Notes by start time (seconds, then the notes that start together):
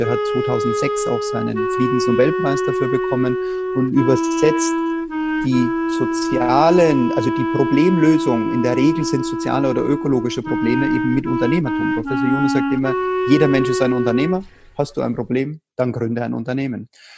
0.00 G#4
1.53 F#4
3.93 E4
5.07 D#4
5.48 E4
10.42 D#4
11.22 E4
11.61 D#4
12.01 C#4
12.81 F#4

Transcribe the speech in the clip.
Er hat 2006 auch seinen Friedensnobelpreis dafür bekommen und übersetzt die sozialen, also die Problemlösung, in der Regel sind soziale oder ökologische Probleme eben mit Unternehmertum. Professor Jonas sagt immer, jeder Mensch ist ein Unternehmer. Hast du ein Problem, dann gründe ein Unternehmen.